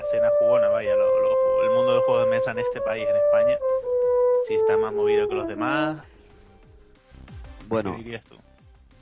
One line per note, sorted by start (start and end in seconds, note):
0.00 0.84 D5
0.84 2.53 C5
2.53 2.74 B4
2.75 2.97 C#5
2.98 3.60 D5
3.60 3.81 C5
3.83 4.46 B4
4.46 4.88 A4
4.88 5.29 G#4
5.29 5.39 F#4
5.39 5.50 E4
5.55 5.98 D#4